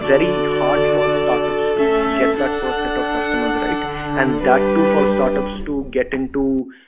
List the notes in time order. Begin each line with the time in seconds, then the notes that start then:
0.00 D3 F#4 A4 D5
1.75 A3 C#4 E5
2.36 D4 F#5
3.83 D3
4.39 G3 G4 B4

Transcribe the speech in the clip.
very hard for startups to get that first set of customers right. And that too for startups to get into